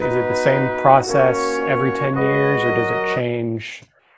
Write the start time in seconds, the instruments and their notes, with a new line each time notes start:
0.00 tuba B3, trombone D#4, horn F#4, trumpet B4
1.06 tuba A#3, trombone C#4, trumpet C#5
2.12 tuba G#3, trombone F#4, horn B4, trumpet D#5
2.67 tuba F#3, horn A#4